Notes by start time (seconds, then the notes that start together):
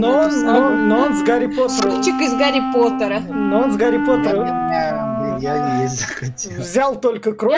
0.00 D4
1.63 C4
3.25 C#4
3.80 D4
4.32 B3
4.85 A3
5.40 B3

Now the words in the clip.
но, но, но он с Гарри Поттера... Шутчик из Гарри Поттера. Но он с Гарри Поттера я есть захотел. взял только кровь.